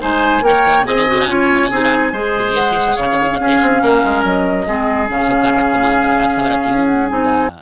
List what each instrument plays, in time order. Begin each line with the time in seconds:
0.00 bassoon G#3, clarinet D#4, oboe C5, flute G#5
0.41 bassoon A#3, clarinet A#4, oboe C#5, flute G5
0.84 bassoon C4, clarinet G#4, oboe D#5, flute G#5
1.07 clarinet F#4
1.26 bassoon C#4, clarinet F4, oboe C#5
1.69 bassoon C4, clarinet D#4, oboe G#4
2.12 bassoon G#3, clarinet G#4, oboe C5
2.54 flute F#5
2.96 bassoon C#3, oboe C#5, flute F5
3.39 clarinet C#4, bassoon C#4, oboe G#4
3.62 bassoon C4
3.82 bassoon A#3, oboe A#4
4.04 bassoon G#3
4.23 bassoon F#3, flute D#5
4.66 bassoon G#3, clarinet C4, oboe G#4
5.07 bassoon C#3, clarinet C#4, flute F5
6.69 bassoon C#4
6.86 flute F#5
7.08 bassoon C4, clarinet D#4, flute G#5